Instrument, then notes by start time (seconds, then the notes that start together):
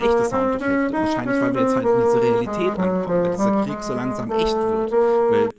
bassoon
0.00 A#3
0.30 C4
0.59 C#4
0.92 D#4
1.25 C#4
1.53 C4
1.82 A#3
2.45 G#3
2.76 F#3
3.06 F3
3.37 G3
3.67 G#3
4.27 A3
4.90 A#3